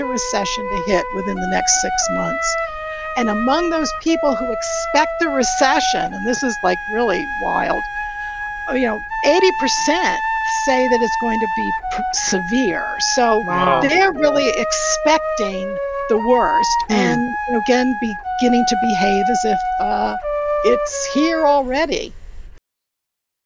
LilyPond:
\new Staff \with { instrumentName = "flute" } { \time 4/4 \tempo 4 = 89 b'2 fis''4 e''4 | dis''2 e''2 | fis''4 gis''2.~ | gis''4. a''2~ a''8~ |
a''4. fis''8 gis''2~ | gis''4 dis''2 cis''4 | ais''4 gis''2 fis''4~ | fis''2 d''4 cis''4 | }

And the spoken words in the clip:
a recession to hit within the next six months. And among those people who expect a recession, and this is like really wild, uh, you know, 80 percent say that it's going to be p- severe. So wow. they're really expecting the worst mm. and again beginning to behave as if uh, it's here already